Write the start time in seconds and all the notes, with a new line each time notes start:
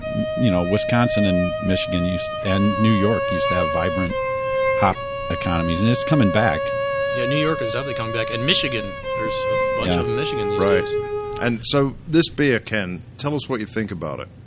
0.00 D#5
2.45 C#5
4.09 C5
4.94 C#5
9.03 C5
9.86 G#4